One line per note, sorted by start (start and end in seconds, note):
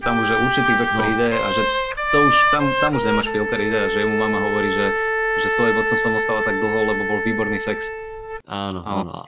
0.01 1.30 G4
1.30 1.94 C5
1.96 2.58 D5
2.58 2.91 C5
2.91 3.24 A#4
3.25 8.40 A4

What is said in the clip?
tam už určitý vek no. príde a že to už, tam, tam už nemáš filter, ide, že mu mama hovorí, že, že svojim otcom som ostala tak dlho, lebo bol výborný sex. Áno, áno.